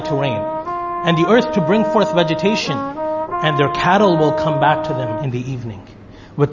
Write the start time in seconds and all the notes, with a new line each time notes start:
0.00 D#4
0.65 F4
1.32 D#4
2.65 C#4
2.95 D#4
3.30 F4
3.96 D#4